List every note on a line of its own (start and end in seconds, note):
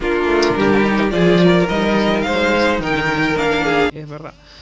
0.00 0.25 A#3
0.00 0.84 D4
0.00 0.57 F4
0.00 1.10 A#4
0.25 0.53 A3
0.56 1.11 G3
0.56 1.13 G4
0.84 1.10 D#4
1.10 1.67 F3
1.10 1.66 F4
1.10 1.42 G#4
1.10 1.66 D5
1.44 2.26 A#4
1.69 2.25 G3
1.69 3.36 D#4
1.69 2.20 D#5
2.20 2.80 C5
2.20 2.76 F5
2.27 2.79 G#3
2.79 3.35 D#3
2.79 3.63 A#4
2.79 3.37 G5
3.36 3.90 A#3
3.36 3.90 D4
3.36 3.90 F5
3.63 3.90 G#4